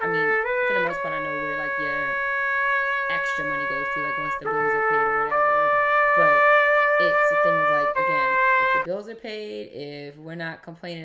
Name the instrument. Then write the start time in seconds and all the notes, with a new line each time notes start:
trumpet
0.00 A4
0.44 B4
0.89 C#5
4.44 A4
5.30 D5
7.95 C5